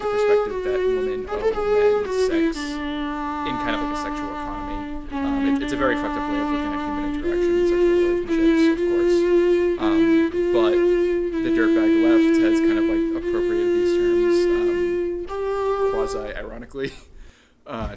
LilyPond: \new Staff \with { instrumentName = "viola" } { \time 4/4 \tempo 4 = 118 gis'4 fis'4. gis'16 a'16 gis'4 | fis'8 e'8 d'2.~ | d'2 cis'4 d'4~ | d'2~ d'16 f'4.~ f'16~ |
f'16 e'4 f'2 e'8.~ | e'16 f'2 e'4.~ e'16~ | e'2 f'2~ | f'2 g'2 | }